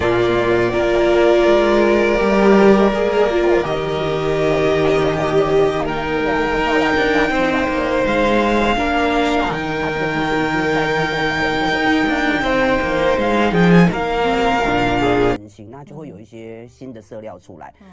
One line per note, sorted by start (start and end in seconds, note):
0.00 0.73 A#2
0.00 0.72 A#3
0.00 0.72 F4
0.00 3.65 D5
0.72 1.46 A#3
0.72 2.18 F4
0.72 5.11 A#4
1.46 2.19 G#3
2.18 2.92 G3
2.18 2.91 G4
2.92 3.64 A#3
2.92 3.30 G#4
3.30 3.64 F4
3.64 6.57 D#3
3.64 5.84 G4
3.64 5.85 D#5
5.14 5.85 G4
5.85 8.75 D#4
5.85 7.30 A#4
5.85 8.06 G5
6.57 6.93 D#4
6.96 7.29 D4
7.29 7.66 C4
7.29 8.77 C5
7.68 8.04 A#3
8.05 8.76 G#3
8.05 9.53 F5
8.75 9.49 A#3
8.75 9.48 D4
8.75 12.43 A#4
9.50 11.68 D#3
9.50 14.22 D#4
9.50 13.18 G5
11.68 12.04 D#4
12.08 12.42 D4
12.42 12.78 C4
12.42 13.51 C5
12.81 13.17 A#3
13.17 13.52 G#3
13.17 13.53 F5
13.51 13.88 F3
13.51 13.87 G#4
13.51 13.70 G5
13.70 13.89 G#5
13.91 14.64 A#3
13.91 14.99 A#4
13.91 15.36 F5
14.22 14.59 C4
14.65 15.36 A#2
14.65 15.36 D4
14.99 15.36 G#4